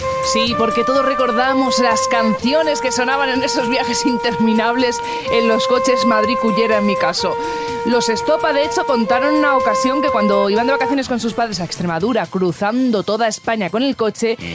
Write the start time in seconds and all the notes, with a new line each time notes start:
0.00 C5
0.49 D5
1.44 C5
2.40 A#4
5.24 C5
7.16 A#4
9.05 C5
10.48 A#4